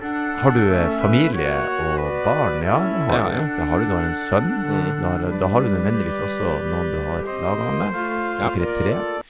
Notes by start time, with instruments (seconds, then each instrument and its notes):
0.00 clarinet D4 F#5, double bass D4, trumpet A4
0.66 double bass A3, clarinet C#4 E5
0.99 trumpet B4
1.33 double bass A#3, clarinet F#4 F#5, trumpet C#5
1.95 double bass B3, trumpet B4
2.01 clarinet D5
2.63 double bass C#4, clarinet E4 E5, trumpet A4
3.29 clarinet D4 F#5, double bass D4
4.62 double bass D3
5.25 double bass G3, trumpet B4, clarinet D5
5.90 clarinet G4
7.24 double bass C4, trumpet C5, clarinet D#5
7.61 double bass A#3
7.91 double bass A3, clarinet F4 F5
8.56 double bass A#3, trumpet A#4, clarinet D5
8.90 trumpet A4